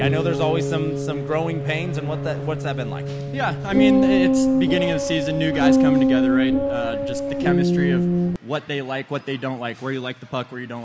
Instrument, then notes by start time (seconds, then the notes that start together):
tuba
0.00 C#3
3.73 C4
4.67 C#4
5.59 C4
6.52 C#4
7.42 F3